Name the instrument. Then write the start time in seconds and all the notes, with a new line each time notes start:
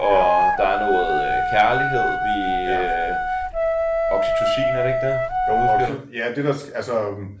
flute
0.00 G#5
0.56 F#5
3.52 E5
5.28 F#5